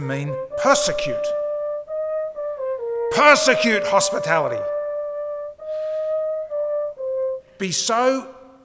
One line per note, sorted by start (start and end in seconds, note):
0.00 0.23 A#4
0.26 0.49 C5
0.50 1.87 D5
1.87 2.33 D#5
2.35 2.58 D5
2.58 2.78 C5
2.78 3.24 A#4
3.27 3.72 D#5
3.72 5.57 D5
5.58 6.49 D#5
6.49 6.95 D5
6.97 7.43 C5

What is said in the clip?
mean persecute. Persecute hospitality. Be so